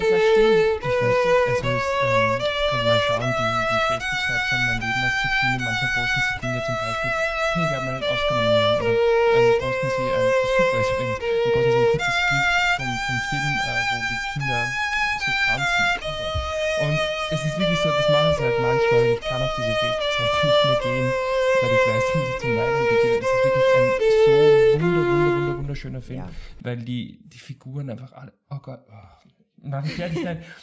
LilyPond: \new Staff \with { instrumentName = "violin" } { \time 4/4 \tempo 4 = 75 a'4 b'4 cis''4 d''4 | e''4 fis''4 g''4 fis''4 | e''2 d''4 ais'4 | c''2 ais'4 f''4 |
g''2 gis''4 g''8 f''8 | dis''2 d''4 ais'4 | dis''4 d''4 c''2 | ais'4 c''4 a'4 f'4 | }